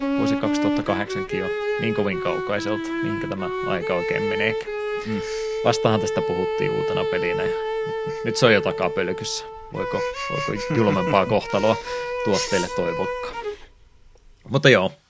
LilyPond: \new Staff \with { instrumentName = "violin" } { \time 4/4 \tempo 4 = 142 cis'4 d'4 e'8 fis'8 gis'4~ | gis'4 fis'4 e'2 | fis'4 a'2 gis'4 | a'1~ |
a'1~ | a'2. b'4 | cis''4 b'2 ais'4 | b'4. ais'8 b'4. ais'16 gis'16 | }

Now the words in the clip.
vuosi 2008 jo niin kovin kaukaiselta, mihinkä tämä aika oikein menee. Mm. Vastahan tästä puhuttiin uutena pelinä ja nyt, nyt se on jo takapölkyssä. Voiko, voiko julmempaa kohtaloa tuotteille toivokkaan. Mutta joo,